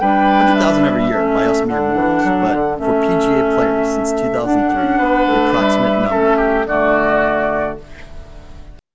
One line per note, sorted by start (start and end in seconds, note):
0.00 1.11 G3
0.00 1.12 D4
0.00 1.10 B4
0.00 0.54 G5
0.54 1.65 E5
1.10 1.67 A3
1.10 1.67 C#4
1.10 4.97 A4
1.67 1.95 D3
1.67 2.76 D4
1.67 2.78 F#5
1.95 2.23 E3
2.23 2.51 F#3
2.51 2.79 D3
2.76 4.44 A3
2.76 4.42 C#4
2.76 4.42 E5
4.42 6.08 D4
4.42 4.71 D4
4.42 5.53 F#5
4.73 4.99 C#4
4.97 5.26 B3
4.97 6.09 B4
5.26 5.54 A3
5.56 6.12 G3
5.56 6.66 E5
6.08 6.67 A3
6.08 6.64 C#4
6.08 6.37 A4
6.37 6.65 G4
6.66 7.78 D3
6.66 7.78 A3
6.66 7.79 F#4
6.66 7.77 D5